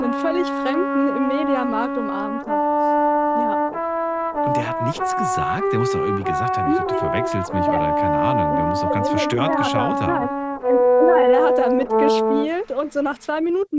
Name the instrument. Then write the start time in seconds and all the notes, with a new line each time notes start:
trombone
0.00 C#4
2.47 D4
3.73 E4
4.34 D4
4.63 E4
4.99 F#4
5.58 G4
6.24 F#4
6.86 E4
7.49 D4
9.35 C#4
10.60 B3
11.85 A3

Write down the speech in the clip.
einen völlig Fremden im Mediamarkt umarmt habe. Ja. Und der hat nichts gesagt? Der muss doch irgendwie gesagt haben, ich, du verwechselst mich oder keine Ahnung. Der muss doch ganz verstört geschaut haben. Nein, nein, er hat da mitgespielt und so nach zwei Minuten